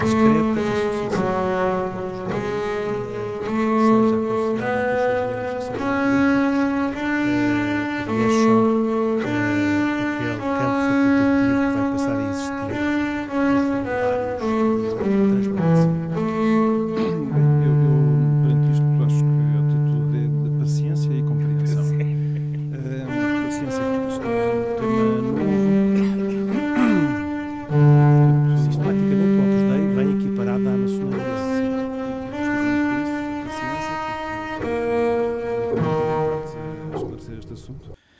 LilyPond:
\new Staff \with { instrumentName = "double bass" } { \time 4/4 \tempo 4 = 52 a8 gis8 fis4 gis4 a4 | b4 cis'4 d'4 a4 | d'4 cis'2 d'8 cis'8 | b8 a8 g8 e8 a4 d4~ |
d1 | d'8 c'8 ais8 a8 g4 d'4 | d4 g2 c'4 | d'4 dis'4 ais4 dis4 | }